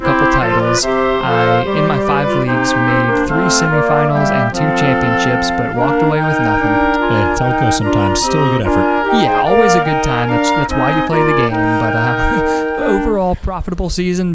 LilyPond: <<
  \new Staff \with { instrumentName = "flute" } { \time 4/4 \tempo 4 = 146 c''4. d''8 e''4 f''4 | d''2 c''2~ | c''4 d''4 e''4 f''4~ | f''2. g''4~ |
g''4 gis''4 g''4 ais''4~ | ais''4 gis''4 g''4 f''4 | g''8 gis''8 ais''4 gis''4 ais''8 gis''8 | g''1 | }
  \new Staff \with { instrumentName = "oboe" } { \time 4/4 g'4 a'8 b'8 c''2~ | c''4 b'4 g'2 | f'2 g'4 a'4~ | a'2 ais'2~ |
ais'1 | dis''4 ais'4. c''8 d''4 | dis''4 f''4 dis''4 d''4 | ais'1 | }
  \new Staff \with { instrumentName = "clarinet" } { \time 4/4 e'4 f'4 g'4 a'4 | g'4. f'8 dis'4. d'8 | c'4 ais2 c'4~ | c'2 d'4 dis'4~ |
dis'4 f'4 dis'4 f'4 | g'4 f'4 g'8 gis'8 ais'4~ | ais'2 dis'4 f'4 | dis'2. d'4 | }
  \new Staff \with { instrumentName = "bassoon" } { \time 4/4 c'4 f4 c4 f4 | g2 c4 c'8 ais8 | a4 ais4 g4 f4~ | f2 ais4 dis'4 |
d'2 dis'4 d'4 | c'4 d'4 dis'4 ais4 | dis'4 d'4 c'4 ais4 | dis'2 dis2 | }
>>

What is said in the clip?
couple titles. I, in my five leagues, made three semifinals and two championships, but walked away with nothing. Hey, it's how it goes sometimes. Still a good effort. Yeah, always a good time. That's that's why you play the game. But um, overall, profitable season,